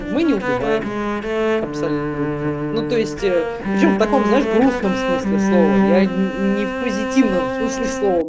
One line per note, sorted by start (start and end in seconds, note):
0.00 0.21 D4
0.22 0.40 C#4
0.40 0.61 B3
0.61 0.81 A3
0.83 1.22 G#3
1.22 1.63 A3
1.63 3.17 D3
3.18 3.59 A#3
3.64 4.00 G3
4.00 4.41 G#3
4.41 4.61 A3
4.64 4.83 B3
4.83 5.23 C4
5.23 6.04 G3
6.04 8.20 C4